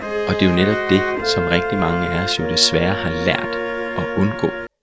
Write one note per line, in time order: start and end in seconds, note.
0.00 1.18 G#3
0.00 0.56 G#4
0.00 2.37 C5
0.00 1.18 D#5
0.56 1.15 F#4
1.20 2.37 A3
1.20 4.67 F4
1.20 2.37 F5
2.37 4.67 A#3
2.37 4.67 A#4
2.37 4.67 C#5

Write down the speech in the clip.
Og det er jo netop det, som rigtig mange af os jo desværre har lært at undgå,